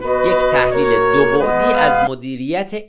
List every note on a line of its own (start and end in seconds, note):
0.00 0.71 B3
0.00 1.40 F#4
0.00 0.69 B4
0.00 0.72 D#5
0.70 1.40 A#3
0.70 1.39 C#5
0.70 1.41 C#5
1.39 2.07 G#3
1.39 2.07 B3
1.39 2.07 B4
1.39 1.74 D#5
1.74 2.07 F5